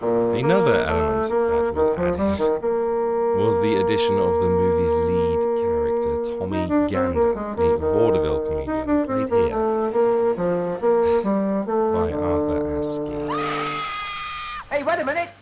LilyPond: \new Staff \with { instrumentName = "bassoon" } { \time 4/4 \tempo 4 = 139 ais,4 ais4 a4 ais4 | dis8 f8 g8 dis8 ais2~ | ais1~ | ais2. dis'8 d'8 |
c'8 ais8 gis8 ais8 dis2 | dis'8 d'8 c'8 ais8 a4 ais4 | f4 ais4 g4 a4 | d1 | }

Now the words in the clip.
Another element that was added was the addition of the movie's lead character, Tommy Gander, a vaudeville comedian, played here by Arthur Askey. Hey, wait a minute.